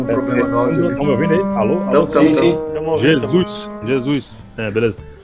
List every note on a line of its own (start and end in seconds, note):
0.00 1.01 C#4
1.01 2.04 G3
2.06 3.08 D#3
3.08 4.11 G#3